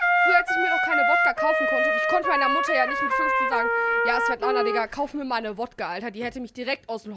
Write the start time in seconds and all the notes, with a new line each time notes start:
0.00 F5
0.46 F#5
0.90 F5
1.36 D#5
2.23 C#5
2.66 D#5
2.87 C#5
3.09 C5
3.51 A#4
4.41 G#4